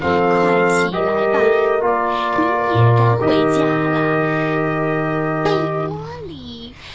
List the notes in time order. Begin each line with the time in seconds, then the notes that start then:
0.00 F3 C4 A4 F5
0.91 G3 G4 A#4 D#5
1.37 A3
1.81 A#3 F4 D5
2.73 A#2
3.20 D#3 G4 D#5